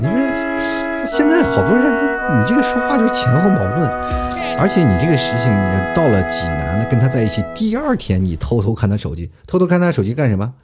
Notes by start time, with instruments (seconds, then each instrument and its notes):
0.00 bassoon C#4, clarinet E4, oboe G#4, flute E5
1.09 bassoon A#3, clarinet C#4, oboe F#4
2.16 clarinet B3, bassoon B3, flute D#5
3.29 bassoon B2
4.35 bassoon E3, oboe G#4, flute E5